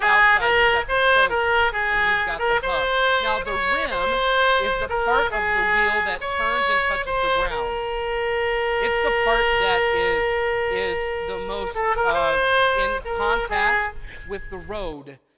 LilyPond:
\new Staff \with { instrumentName = "oboe" } { \time 4/4 \tempo 4 = 138 gis'4 ais'4 c''4 ais'4 | gis'4. ais'8 c''2 | cis''4 c''2~ c''16 ais'8.~ | ais'16 gis'2 cis''4.~ cis''16~ |
cis''16 c''4 ais'2~ ais'8.~ | ais'1~ | ais'2. a'8 ais'8 | c''2 ais'4 gis'4 | }